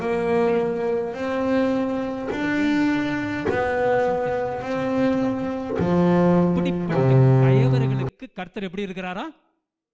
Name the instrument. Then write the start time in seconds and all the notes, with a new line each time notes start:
double bass
0.00 A#3
1.13 C4
2.31 D4
3.49 B3
4.62 C4
5.78 F3
6.93 C3